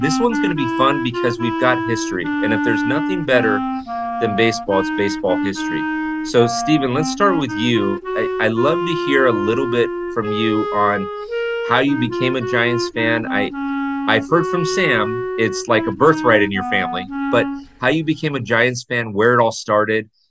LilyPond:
\new Staff \with { instrumentName = "clarinet" } { \time 4/4 \tempo 4 = 109 c'8 d'8 e'4 f'8 e'4. | d'2 c'4 ais4~ | ais8 dis'4 d'8 dis'4. ais8~ | ais8 c'8 cis'8 dis'8 f'8 fis'4 f'8~ |
f'2~ f'8 gis'4.~ | gis'8 ais'4 dis'8 f'8 fis'8 f'8 dis'8 | c'8 cis'4. fis'2~ | fis'8 e'8 dis'4 b4 cis'4 | }